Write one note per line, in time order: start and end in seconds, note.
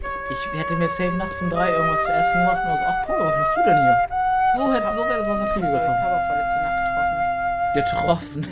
0.02 1.54 C#5
1.54 2.04 D#5
2.04 2.54 F5
2.54 3.05 F#5
3.05 3.55 D#5
3.55 4.06 F5
4.10 4.57 F#5
4.57 5.59 D#5
5.60 8.14 F5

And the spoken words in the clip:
Ich hätte mir safe nachts um drei irgendwas zu essen gemacht und so, ach Paul, was machst du denn hier? So, hätte, so wäre das aus der ich habe, Küche glaube ich, gekommen. Papa vorletzte Nacht getroffen. Getroffen.